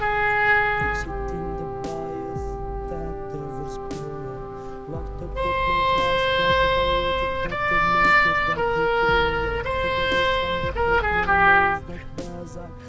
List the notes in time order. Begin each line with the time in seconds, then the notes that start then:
0.00 G#4
1.06 G4
5.35 C5
7.50 D5
8.56 A#4
9.64 C5
10.75 A#4
11.02 G#4
11.26 G4